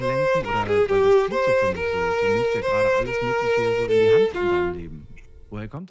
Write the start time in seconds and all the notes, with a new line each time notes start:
0.00 C5
0.44 A#4
0.67 G#4
0.88 G4
1.31 C5
1.75 A#4
2.62 C5
3.05 A#4
3.88 A4
4.34 F4